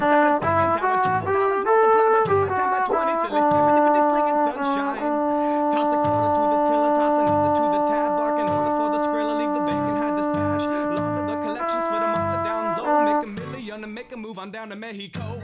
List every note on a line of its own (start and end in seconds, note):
0.00 0.41 D4
0.42 0.81 E4
0.81 1.22 F#4
1.26 1.65 G4
1.65 2.27 A4
2.27 2.48 G4
2.48 2.90 F#4
2.92 3.30 E4
3.30 4.54 D4
4.54 4.96 C#4
4.99 11.59 D4
11.59 12.83 E4
12.83 13.25 D4